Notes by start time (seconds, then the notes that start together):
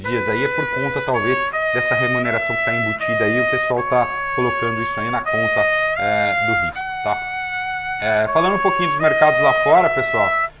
0.04 B4
1.13 C#5
1.52 D#5
2.24 E5
2.99 D#5
3.77 C#5
5.25 D#5
5.96 F5
6.75 F#5
8.26 C#5
8.99 D#5
9.74 E5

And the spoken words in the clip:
dias aí é por conta talvez dessa remuneração que está embutida aí, o pessoal está colocando isso aí na conta é, do risco, tá? É, falando um pouquinho dos mercados lá fora, pessoal,